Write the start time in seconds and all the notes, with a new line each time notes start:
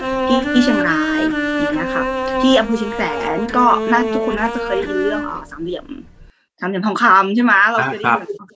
0.00 C4
0.43 D4
0.87 D#4
1.31 D4
1.73 C4
2.61 A#3
3.51 A3
4.38 A#3
4.85 D4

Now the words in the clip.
ที่เชียงรายอย่างเงี้ยค่ะที่อำเภอเชียงแสนก็น่าทุกคนน่าจะเคยได้ยินเรื่องเอ่อสามเหลี่ยมสามเหลี่ยมทองคำใช่ไหมเราเคยได้ยิน